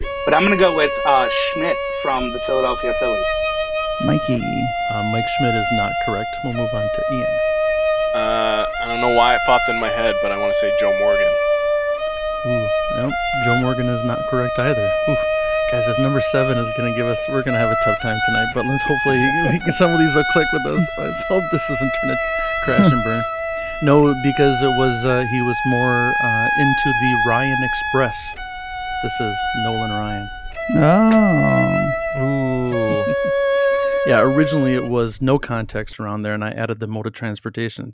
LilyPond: \new Staff \with { instrumentName = "violin" } { \time 4/4 \tempo 4 = 55 cis''2 dis''2 | f''2 dis''2 | f''4 d''2 dis''4 | f''8 dis''2.~ dis''8 |
e''8 fis''8 gis''4 fis''4 e''4~ | e''2 fis''4 gis''4~ | gis''2 fis''2 | e''2 cis''2 | }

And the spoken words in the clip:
but I'm going to go with uh, Schmidt from the Philadelphia Phillies. Mikey. Uh, Mike Schmidt is not correct. We'll move on to Ian. Uh, I don't know why it popped in my head, but I want to say Joe Morgan. Ooh, nope. Joe Morgan is not correct either. Ooh, guys, if number seven is going to give us, we're going to have a tough time tonight. But let's hopefully some of these will click with us. Let's hope this doesn't turn to crash and burn. No, because it was uh, he was more uh, into the Ryan Express. This is Nolan Ryan. Oh, ooh. yeah, originally it was no context around there, and I added the mode of transportation,